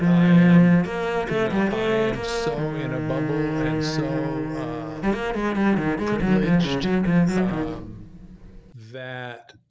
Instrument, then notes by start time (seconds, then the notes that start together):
cello
0.00 F3
0.85 A#3
1.29 A3
1.51 G3
1.71 A3
2.14 A#3
2.57 D#3
5.03 G3
5.13 A#3
5.34 G#3
5.55 G3
5.77 D#3
5.98 G#3
6.21 F#3
6.44 F3
6.64 C#3
6.83 F#3
7.06 F3
7.27 F#3
7.50 D#3